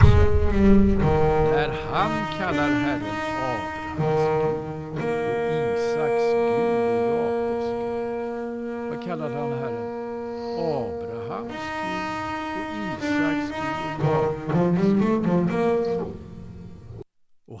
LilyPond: \new Staff \with { instrumentName = "double bass" } { \time 4/4 \tempo 4 = 120 gis4 g4 dis2 | dis'4 d'4 dis'2 | dis2 ais2~ | ais1~ |
ais1~ | ais2. dis'4~ | dis'2 d'4 dis'4 | dis4 f8 g8 a8 f8 ais4 | }